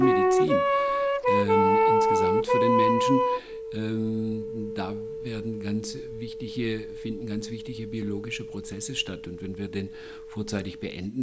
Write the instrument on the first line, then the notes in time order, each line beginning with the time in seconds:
saxophone
0.00 F#4
0.47 C#5
1.23 B4
1.45 A4
2.47 B4
3.40 A4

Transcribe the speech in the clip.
Medizin ähm, insgesamt für den Menschen. Ähm, da werden ganz wichtige, finden ganz wichtige biologische Prozesse statt. Und wenn wir den vorzeitig beenden,